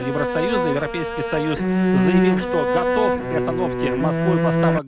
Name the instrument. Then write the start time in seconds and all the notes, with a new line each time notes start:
cello
0.00 B3
0.76 A#3
1.59 F#3
2.39 B3
3.19 B2
3.98 E3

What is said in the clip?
Евросоюза. Европейский Союз заявил, что готов к приостановке Москвой поставок